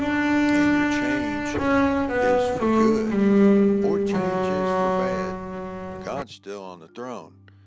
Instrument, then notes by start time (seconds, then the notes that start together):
double bass
0.00 D4
1.57 C#4
2.08 B3
2.60 A3
3.10 G3
4.13 F#3